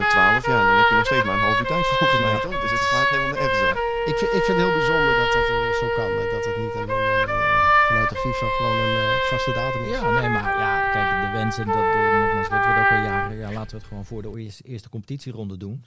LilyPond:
\new Staff \with { instrumentName = "oboe" } { \time 4/4 \tempo 4 = 144 gis'4 ais'4. c''8 cis''4 | c''2 cis''2 | c''4 ais'2.~ | ais'1~ |
ais'8 c''4 d''2 c''8~ | c''1 | ais'8 gis'8 g'2. | a'2 g'2 | }